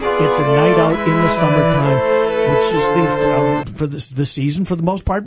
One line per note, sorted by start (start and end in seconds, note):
0.00 0.44 B3
0.00 0.91 F4
0.00 0.45 G#4
0.00 0.91 D5
0.44 0.90 A3
0.44 0.91 A4
0.91 1.37 G#3
0.91 2.73 E4
0.91 1.83 B4
0.91 1.36 E5
1.37 1.81 E3
1.37 1.82 D5
1.81 2.72 A3
1.81 3.63 A4
1.81 2.27 C5
2.27 2.72 B4
2.74 3.63 D3
2.74 3.19 F4
2.74 3.63 C5
3.19 3.63 D4